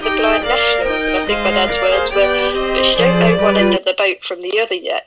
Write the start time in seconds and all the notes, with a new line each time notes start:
0.00 D#4 G4 D#5 G5
0.23 G#4
0.41 A#3 A#4 D5 F5
0.84 D#4 D#5 G5
1.26 G#3 C5 F5
1.67 A#3 A#4 D5
1.89 G#4 C5
2.10 B3 G4 D5 G5
2.52 C4 C5 D#5
2.95 F3 G#4 D5
3.37 G3 G4 B4
3.58 F4